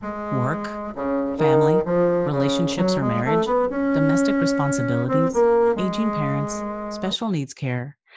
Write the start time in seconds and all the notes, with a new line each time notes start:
0.02 G#3
0.95 C#3
1.37 D#3
1.85 F3
2.30 C#3
2.76 F#3
3.00 G#3
3.24 A3
3.45 B3
3.69 C#4
5.07 C4
5.33 A#3
5.75 G#3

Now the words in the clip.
work, family, relationships or marriage, domestic responsibilities, aging parents, special needs care,